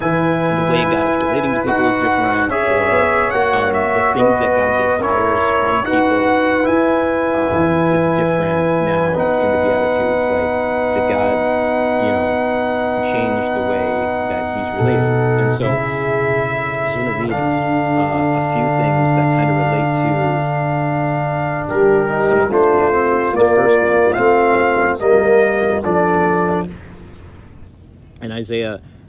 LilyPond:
<<
  \new Staff \with { instrumentName = "trumpet" } { \time 4/4 \tempo 4 = 72 gis''2 fis''4 e''4 | fis''8 e''8 dis''4 cis''4 fis''4 | gis''2. fis''4~ | fis''1~ |
fis''2~ fis''8. e''4~ e''16~ | e''8. f''2.~ f''16~ | f''2 ais'4 c''4 | d''4 f''4 dis''4 d''4 | }
  \new Staff \with { instrumentName = "horn" } { \time 4/4 b'2. cis''4~ | cis''4 b'4 ais'4 b'4~ | b'1~ | b'1~ |
b'4.~ b'16 a'4 gis'4 a'16~ | a'1~ | a'2 g'4 f'4~ | f'2 ais'4 a'4 | }
  \new Staff \with { instrumentName = "trombone" } { \time 4/4 e'2 fis'4 gis'4 | fis'2 e'4 fis'4 | e'2. dis'4~ | dis'1~ |
dis'2~ dis'8. e'4~ e'16~ | e'8. d'2.~ d'16~ | d'2~ d'8 dis'8 d'8 c'8 | ais4 c'4 ais4 d'4 | }
  \new Staff \with { instrumentName = "tuba" } { \time 4/4 e4 e'4 dis'4 cis'8 b8 | ais4 b4 cis'4 dis'4 | e'4 e2 b4~ | b1~ |
b4.~ b16 b,4 cis4~ cis16~ | cis8. d2.~ d16~ | d2 g4 a4 | ais4 a4 g4 f4 | }
>>